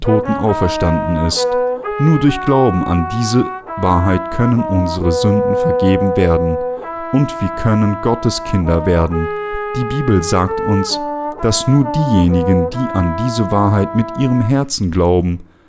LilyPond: \new Staff \with { instrumentName = "trombone" } { \time 4/4 \tempo 4 = 132 b8 cis'8 dis'2 b4 | gis'4 fis'2. | e'2 dis'4 b4~ | b2. e'4~ |
e'2. dis'4 | gis'2. a'4 | d'4 e'4 d'4 b4 | e'1 | }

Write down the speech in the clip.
Toten auferstanden ist. Nur durch Glauben an diese Wahrheit können unsere Sünden vergeben werden, und wir können Gottes Kinder werden. Die Bibel sagt uns, dass nur diejenigen, die an diese Wahrheit mit ihrem Herzen glauben,